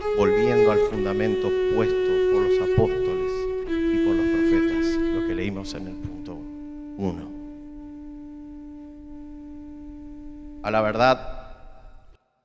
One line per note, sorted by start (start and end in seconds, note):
0.00 0.91 G#4
0.93 3.66 F#4
3.67 5.45 E4
5.45 11.14 D4